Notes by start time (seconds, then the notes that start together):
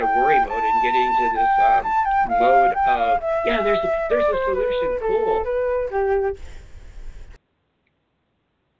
0.00 G5
0.48 A5
1.35 G5
1.83 A5
2.05 G5
2.28 F5
2.74 G5
2.97 F5
3.20 E5
4.09 D5
4.32 C5
4.54 B4
5.00 A4
5.44 B4
5.90 G4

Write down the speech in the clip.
of worry mode and getting to this um, mode of yeah, there's a there's a solution. Cool.